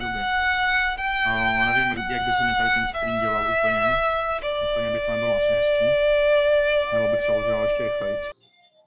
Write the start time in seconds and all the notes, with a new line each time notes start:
0.00 F#5
0.97 G5
1.96 F#5
2.93 E5
4.42 D5